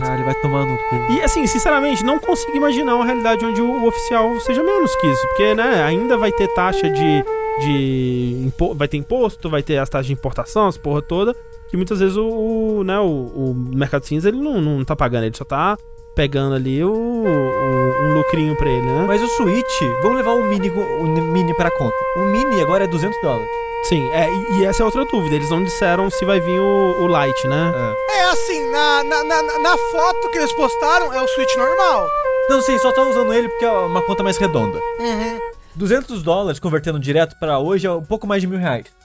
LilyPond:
\new Staff \with { instrumentName = "flute" } { \time 4/4 \tempo 4 = 54 a'2 ais'2 | c''4 ais'4 g'8 a'8 ais'4~ | ais'1~ | ais'2.~ ais'8 c''8~ |
c''8 ais'4 c''4 ais'4 c''8~ | c''8 ais'2. c''8~ | c''4. ais'2~ ais'8 | c''8. d''16 c''4 ais'2 | }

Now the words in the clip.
Caralho, vai tomar no cu. E assim, sinceramente, não consigo imaginar uma realidade onde o, o oficial seja menos que isso. Porque, né, ainda vai ter taxa de. de vai ter imposto, vai ter as taxas de importação, as porra toda. Que muitas vezes o, o, né, o, o mercado cinza ele não, não tá pagando, ele só tá pegando ali o, o- um lucrinho pra ele, né? Mas o Switch, vamos levar o Mini, o Mini pra conta. O Mini agora é 200 dólares. Sim, é, e, essa é outra dúvida. Eles não disseram se vai vir o, o Lite, né? É. É assim, na, na, na, na foto que eles postaram é o Switch normal. Não sei, só tô usando ele porque é uma conta mais redonda. Uhum. 200 dólares convertendo direto pra hoje é um pouco mais de mil reais.